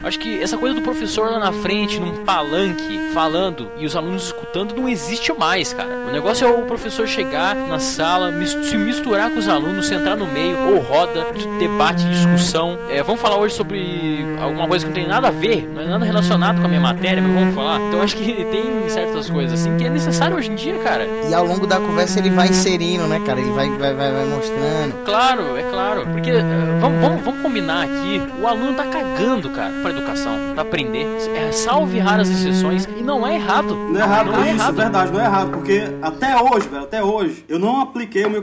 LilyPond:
\new Staff \with { instrumentName = "cello" } { \time 4/4 \tempo 4 = 53 dis'4 gis4 dis'4 ais4~ | ais4 b4 c'4 d'4 | dis'8 d'8 c'8 ais8 gis8 f8 ais4 | dis2 f4 fis8 gis8 |
a4 e4 a4 gis8 fis8 | gis4 a4 b4 e4 | cis'4 c'4 cis'4 a4 | fis4 gis4 cis2 | }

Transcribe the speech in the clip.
Acho que essa coisa do professor lá na frente, num palanque, falando e os alunos escutando, não existe mais, cara. O negócio é o professor chegar na sala, se misturar com os alunos, sentar no meio, ou roda de debate, discussão. É, vamos falar hoje sobre alguma coisa que não tem nada a ver, não é nada relacionado com a minha matéria, mas vamos falar. Então acho que tem certas coisas assim que é necessário hoje em dia, cara. E ao longo da conversa ele vai inserindo, né, cara? Ele vai, vai, vai, vai mostrando. Claro, é claro. Porque uh, vamos, vamos, vamos combinar aqui, o aluno tá cagando, cara, pra educação, pra aprender. É, salve raras exceções, e não é errado. Não é errado, não é isso, errado. verdade, não é errado, porque até hoje, velho, até hoje, eu não apliquei o meu